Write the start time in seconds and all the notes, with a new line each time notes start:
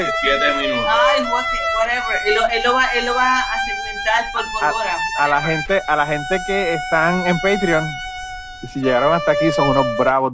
0.00 E5
0.62 D5
1.23 E5
1.89 F#5
2.48 G5
4.38 A5
5.35 G5
5.69 F#5
8.83 D5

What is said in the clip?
17 minutos. Ay, whatever. Él lo, él lo, va, él lo va a segmentar por, por a, hora. A la gente, a la gente que están en Patreon, y si llegaron hasta aquí, son unos bravos